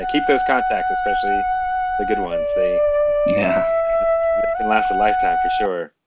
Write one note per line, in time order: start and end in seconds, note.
0.00 2.26 F#5
2.29 3.41 D5
3.41 4.54 E5
4.54 5.66 F#5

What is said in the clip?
yeah. Keep those contacts, especially the good ones. They yeah they can last a lifetime for sure.